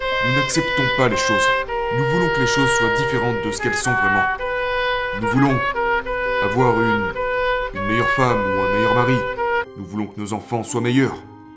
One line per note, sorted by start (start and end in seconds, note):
0.00 0.53 C5
0.53 1.08 B4
1.10 1.65 C5
1.67 3.59 A#4
3.59 3.83 G#4
3.83 4.38 F#4
4.39 5.21 B4
5.22 5.35 A#4
5.35 5.48 G#4
5.48 5.74 C#5
5.74 6.02 A#4
6.05 6.58 B4
6.58 7.13 A#4
7.14 7.69 B4
7.74 8.27 C#5
8.27 9.37 B4
9.37 9.64 A#4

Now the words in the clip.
nous n'acceptons pas les choses. Nous voulons que les choses soient différentes de ce qu'elles sont vraiment. Nous voulons avoir une une meilleure femme ou un meilleur mari. Nous voulons que nos enfants soient meilleurs.